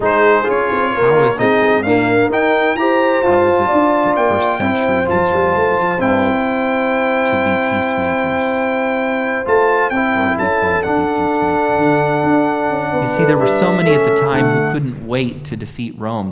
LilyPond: <<
  \new Staff \with { instrumentName = "trumpet" } { \time 4/4 \tempo 4 = 130 c''4 cis''2 dis''4 | f''4 g''4 ais''4 a''4~ | a''4 g''2 a''4~ | a''4 g''2.~ |
g''1~ | g''8 a''4 g''4 a''4 fis''8~ | fis''1~ | fis''4 e''2 fis''4 | }
  \new Staff \with { instrumentName = "horn" } { \time 4/4 gis'2 ais'4 gis'4 | ais'2 c''2 | d''2 c''2~ | c''1~ |
c''1~ | c''2 ais'8 a'4.~ | a'1 | b'2 a'2 | }
  \new Staff \with { instrumentName = "trombone" } { \time 4/4 dis'4 f'2 dis'4 | ais4 dis'4 g'4 f'4~ | f'2 e'4 f'4~ | f'4 e'2.~ |
e'1~ | e'8 f'4 e'2 d'8~ | d'1~ | d'2 cis'4 a4 | }
  \new Staff \with { instrumentName = "tuba" } { \time 4/4 gis4 cis'8 c'8 ais4 c'4 | d'4 dis'4 e'4 f'4 | d'4 ais4 c'4 f8 g8 | a8 f8 c'2.~ |
c'1~ | c'8 a4 c'4 cis'4 d'8~ | d'4. d4 d'4 cis'8 | b8 a8 g4 a4 d4 | }
>>